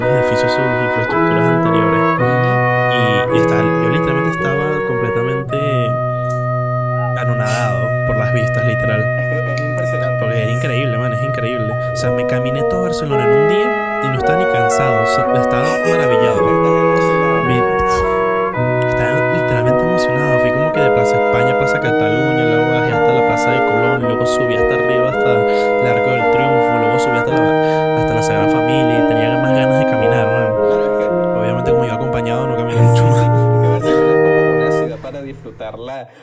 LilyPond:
<<
  \new Staff \with { instrumentName = "trumpet" } { \time 4/4 \tempo 4 = 55 b'4. cis''8 dis''4 cis''4~ | cis''4 dis''2.~ | dis''1 | e''4 fis''8 e''8 dis''4 cis''4~ |
cis''4 b'4 dis''4 f''4 | fis''4 f''4 dis''4 f''4~ | f''4 g''2. | f''2. dis''4 | }
  \new Staff \with { instrumentName = "horn" } { \time 4/4 fis'4 gis'8 ais'8 b'2 | ais'4 b'2.~ | b'1~ | b'4 cis''4. b'4. |
ais'4 fis'2 b'4 | ais'4. gis'8 fis'4 b'4 | ais'2. c''4~ | c''4 ais'4. gis'8 g'4 | }
  \new Staff \with { instrumentName = "trombone" } { \time 4/4 dis'4 e'4 fis'4 gis'4 | fis'1~ | fis'1 | gis'4 fis'4. gis'16 a'16 gis'4 |
fis'8 e'8 dis'2.~ | dis'4 d'4 dis'2 | d'4 dis'2.~ | dis'2 d'4 ais4 | }
  \new Staff \with { instrumentName = "tuba" } { \time 4/4 b4 e4 b,4 e4 | fis4 b,2.~ | b,2. b8 ais8 | gis4 ais4 b4 e4 |
fis4 b,4 b4 gis4 | dis4 ais4 b8 ais8 gis4 | ais4 dis4 dis'8 d'8 c'8 ais8 | gis8 f8 ais4 ais,4 dis4 | }
>>